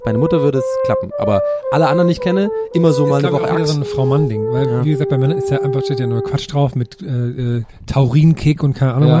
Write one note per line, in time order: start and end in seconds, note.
0.00 0.53 B4
0.53 1.06 C5
1.10 1.62 D5
1.62 2.16 C5
2.17 2.43 B4
2.43 2.70 A4
2.71 3.23 B4
3.23 3.76 A4
3.79 4.31 G#4
4.31 4.84 A4
4.85 6.46 G4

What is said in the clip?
Meine Mutter würde es klappen, aber alle anderen, die ich kenne, immer so ist, mal eine Woche auch wieder Axt. so ein Frau-Mann-Ding. Weil, Ja. wie gesagt, bei Männern ist ja einfach, steht ja nur Quatsch drauf mit äh, äh, Taurinkick und keine Ahnung Ja.